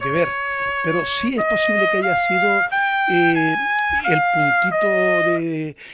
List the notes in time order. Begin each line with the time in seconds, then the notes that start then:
0.00 C#5
1.37 D#5
2.01 F5
2.70 G5
3.34 G#5
4.03 F5
4.71 D#5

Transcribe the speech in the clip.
que ver, pero sí es posible que haya sido eh, el puntito de,